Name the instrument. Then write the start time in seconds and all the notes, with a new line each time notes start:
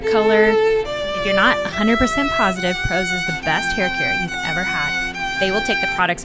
violin
0.02 A4
0.85 D5
1.72 E5
2.55 F#5
3.42 G5
4.27 F#5
5.14 G5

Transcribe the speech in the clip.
color. If you're not 100% positive Prose is the best hair care you've ever had, they will take the products